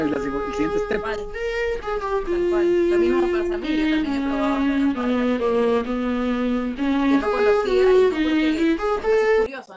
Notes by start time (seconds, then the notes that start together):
0.00 G#4
1.34 A#4
1.82 G#4
2.01 G4
2.26 F4
3.62 D#4
4.05 C#4
4.95 B3
5.39 A#3
5.85 B3
6.78 C#4
7.21 G#4
7.66 F#4
8.11 D#4
8.57 E4
8.78 G#4
9.03 A4